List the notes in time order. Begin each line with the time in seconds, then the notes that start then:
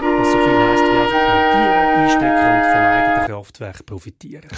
0.00 D4 F4 A#4 A#5
1.07 D#4 G5
2.20 G#4 F5